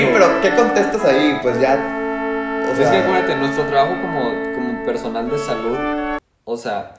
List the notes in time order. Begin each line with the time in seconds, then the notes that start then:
0.00 C#4 E4 A4 E5
0.44 D4 F#5
0.70 C#4
0.95 B3 E4 G#4 E5
1.44 A3 C#4 A4
5.26 A4 C#5
5.69 D4 D5 F#5
5.96 C#5